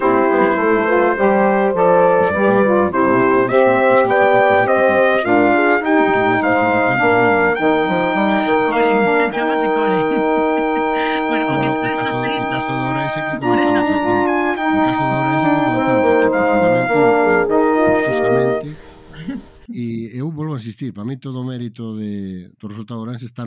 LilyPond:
<<
  \new Staff \with { instrumentName = "trumpet" } { \time 4/4 \tempo 4 = 103 c''2. d''4~ | d''4 c''4 e''4 g''4 | dis''4 f''4 g''4 f''4~ | f''4 g''2 f''4 |
g''1~ | g''2. ais''4~ | ais''8 gis''8 g''2. | f''2 dis''2 | }
  \new Staff \with { instrumentName = "horn" } { \time 4/4 g'4 a'8 b'8 c''2 | b'4 g'4 c''4 d''4 | c''4 ais'8 gis'8 g'4 c''4 | ais'1~ |
ais'1~ | ais'1~ | ais'2. c''4~ | c''4 ais'8 gis'4 f'8 g'4 | }
  \new Staff \with { instrumentName = "saxophone" } { \time 4/4 e'4. f'8 g'4 a'4 | g'8 f'8 e'4 g'2~ | g'4 f'4 dis'2 | d'4 dis'2~ dis'8 d'8 |
dis'1~ | dis'2. f'8. dis'16 | f'4 dis'2.~ | dis'4 d'4 dis'4 ais4 | }
  \new Staff \with { instrumentName = "bassoon" } { \time 4/4 c'8 b8 a4 g4 f4 | g4 c4 c'4 b4 | c'4 d'4 dis'4 gis4 | ais4 dis8 f8 g8 dis8 ais4 |
dis1~ | dis2 dis'4 d'4~ | d'4 dis'4. d'8 c'8 ais8 | gis8 f8 ais4 dis2 | }
>>